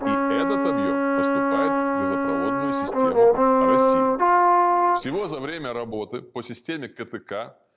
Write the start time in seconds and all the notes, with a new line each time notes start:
0.00 C#4
2.92 C4
3.12 A#3
3.36 C4
4.18 F4